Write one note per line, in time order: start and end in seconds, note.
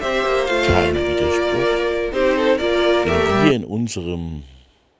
0.00 0.25 C4
0.00 0.48 G4
0.00 0.94 C5
0.00 0.45 E5
0.25 0.48 A#3
0.45 0.95 A3
0.45 2.11 F4
0.45 0.92 F5
0.93 2.12 A#3
0.93 2.13 A#4
0.93 2.10 D5
2.11 2.59 C4
2.11 2.58 D#4
2.11 2.36 G4
2.11 2.58 C5
2.36 2.56 A4
2.56 3.06 A#3
2.56 3.06 F4
2.56 3.50 A#4
2.56 3.05 D5
3.06 3.30 A3
3.06 3.51 G4
3.06 3.51 E5
3.30 3.51 G3